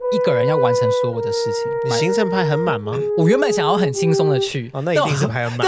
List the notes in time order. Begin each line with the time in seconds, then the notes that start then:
0.00 B4
1.12 A#4
2.82 G#4
3.94 G4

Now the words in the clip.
一个人要完成所有的事情，你行程排很满吗？我原本想要很轻松的去，哦，那一定是排很满。